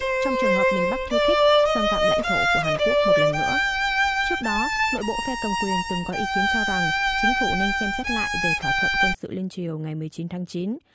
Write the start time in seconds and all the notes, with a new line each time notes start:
0.00 C5
1.10 D5
1.65 D#5
2.23 F5
2.63 D#5
2.78 D5
3.33 G5
4.43 A5
5.01 A#5
6.12 G5
8.04 G#5
8.61 G5